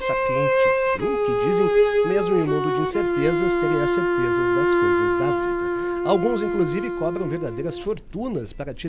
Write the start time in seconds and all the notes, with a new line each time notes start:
0.00 C5
0.99 G#4
2.46 F#4
2.92 F4